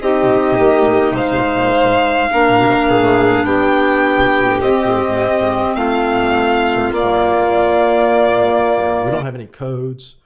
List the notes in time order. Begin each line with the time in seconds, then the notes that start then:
0.00 C4 D#4 G4 D#5
0.58 A#3
1.12 G#3 C5 F5
2.32 A#3 D4 A#4
2.88 G#4
3.44 B3 G4 G5
4.60 C4 D#5
5.75 A3 F4 F5
6.91 A#3 D5